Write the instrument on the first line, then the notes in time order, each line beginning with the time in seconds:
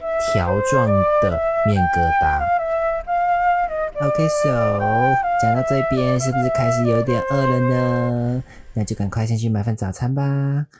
flute
0.00 E5
0.46 C5
0.86 D5
1.30 E5
1.75 G5
2.39 F5
2.58 E5
3.06 F5
3.68 D#5
3.94 D5
4.79 G5
5.23 F5
5.55 E5
5.96 D5
6.19 E5
6.31 F5
6.42 E5
6.84 D5
7.07 C5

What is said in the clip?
条状的面疙瘩。OK，so 讲到这边，是不是开始有点饿了呢？那就赶快先去买份早餐吧。